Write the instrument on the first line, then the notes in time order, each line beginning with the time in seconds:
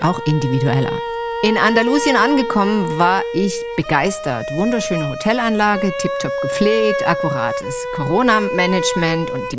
violin
0.00 A#4
3.83 D#5
5.73 C#5
7.63 B4